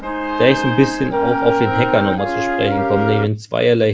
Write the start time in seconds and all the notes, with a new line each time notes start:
0.00 G#3 D#4 C5 G#5
1.10 A#3 C#4 A#4 G5
1.63 C4 D#4
2.16 C#4 F4 G#4 F5
2.70 G4 A#4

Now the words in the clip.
gleich so ein bisschen auch auf den Hacker nochmal zu sprechen kommen, nämlich in zweierlei